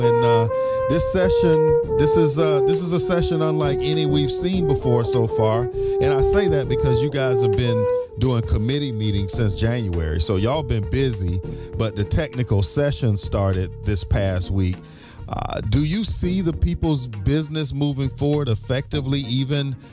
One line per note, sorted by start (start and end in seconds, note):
0.00 0.47 A#4
0.47 1.17 C5
1.18 1.87 A#4
1.87 2.34 A4
2.36 2.83 G4
2.83 4.57 F#4
4.57 4.80 G4
4.81 5.03 A4
5.03 5.27 G4
5.28 5.51 A4
5.51 5.72 F#4
5.72 6.66 G4
6.66 7.13 A4
7.15 7.62 G4
7.63 8.09 B4
8.09 15.00 A4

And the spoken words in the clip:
And uh, this session, this is uh, this is a session unlike any we've seen before so far. And I say that because you guys have been doing committee meetings since January, so y'all been busy. But the technical session started this past week. Uh, do you see the people's business moving forward effectively, even